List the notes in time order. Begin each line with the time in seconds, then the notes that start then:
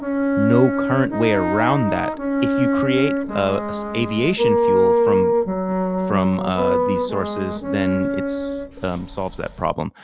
0.00 C#4
1.09 D#4
2.17 C#4
3.27 G#3
4.36 A#3
5.45 F#3
6.54 B3
7.08 G#3
7.60 C#4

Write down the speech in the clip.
no current way around that. If you create a, a aviation fuel from from uh, these sources, then it's um, solves that problem.